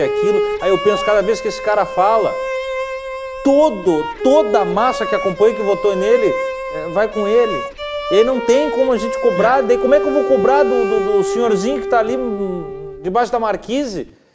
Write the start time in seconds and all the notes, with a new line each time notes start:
0.00 G#4
0.59 C#5
1.20 C5
3.86 A#4
4.18 G#4
4.77 C#5
5.35 C5
7.12 C#5
7.77 D5
8.32 A#4
8.95 C5
9.51 G4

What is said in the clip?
e aquilo. Aí eu penso, cada vez que esse cara fala, todo, toda a massa que acompanha, que votou nele, é, vai com ele. E aí não tem como a gente cobrar, daí como é que eu vou cobrar do, do, do senhorzinho que está ali hum, debaixo da marquise,